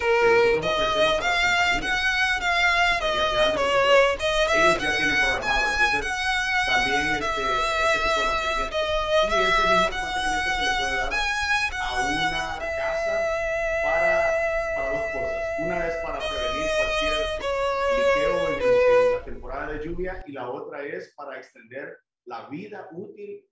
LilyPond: \new Staff \with { instrumentName = "violin" } { \time 4/4 \tempo 4 = 100 ais'4 dis''4 f''4 fis''4 | f''4 dis''4 cis''4 dis''8 e''8 | fis''4 gis''4 fis''2 | e''2~ e''8 dis''4 e''8~ |
e''8 fis''2 gis''4 fis''8~ | fis''4 e''2.~ | e''2. dis''4~ | dis''4 cis''2 b'4 | }